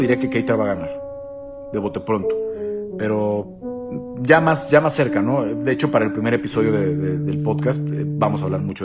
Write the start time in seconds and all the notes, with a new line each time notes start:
0.00 C4
0.73 C#4
2.21 A3
2.54 G#3
2.89 F#3
3.61 B3
4.36 C#4
5.05 D4
6.53 D3